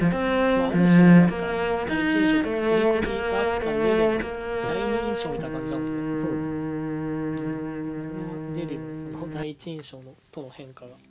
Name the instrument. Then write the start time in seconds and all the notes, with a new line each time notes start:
cello
0.00 F3
0.11 C4
0.73 F3
1.28 A#3
1.88 D#4
2.44 A3
3.05 A#3
3.61 A3
4.21 A#3
5.38 D#3